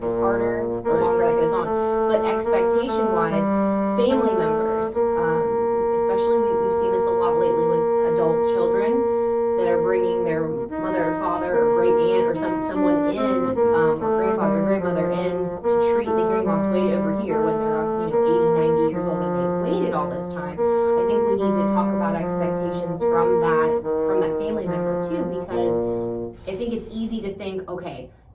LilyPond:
\new Staff \with { instrumentName = "bassoon" } { \time 4/4 \tempo 4 = 73 ais,4 ais4 a4 ais8 a8 | g4 a4 ais2~ | ais1~ | ais4 dis'4 ais4 dis'8 d'8 |
c'8 ais8 a8 g8 f4 ais8 a8 | g4 a4 ais4 f4~ | f4 ais4 g4 f4 | ais4 dis4 f4 ais,4 | }